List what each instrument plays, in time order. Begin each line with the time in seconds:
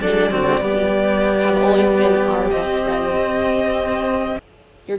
0.00 cello F#3 D4, violin A4 D5
0.31 cello D3 C4, violin F#4
0.60 cello G3 B3, violin G4
2.50 cello C4, violin D#5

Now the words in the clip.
and your mercy have always been our best friends. Your